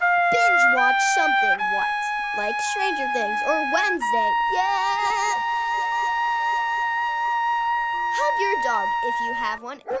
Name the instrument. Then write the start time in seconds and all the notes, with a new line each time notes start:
trumpet
0.00 F5
0.76 G5
1.58 G#5
3.99 A#5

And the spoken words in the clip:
Binge watch something. What? Like Stranger Things or Wednesday. Yeah! Hug your dog if you have one.